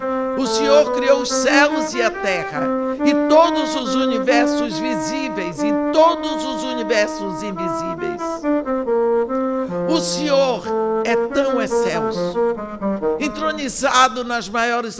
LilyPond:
\new Staff \with { instrumentName = "bassoon" } { \time 4/4 \tempo 4 = 141 c'4 a4 b4 c'8 d'8 | dis'8 f'8 g'4 c'4 d'4 | dis'4 c'4 d'4 dis'4~ | dis'4 d'4 dis'2~ |
dis'4.~ dis'16 e'4 f'8 e'8 d'16~ | d'16 c'8 ais4 c'4 f4~ f16~ | f4 a4 ais8 cis'8 c'8 ais8 | a8 f8 ais8 gis8 g8 dis8 gis4 | }